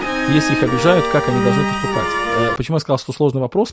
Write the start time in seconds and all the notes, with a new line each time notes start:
0.00 C4 D#4 D#5 G#5
0.66 A#3 G4 D5 A#5
1.29 G3 D#5
1.93 G#3 F4 D5
2.22 A#3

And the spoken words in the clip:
Если их обижают, как они должны поступать? Э, почему я сказал, что сложный вопрос?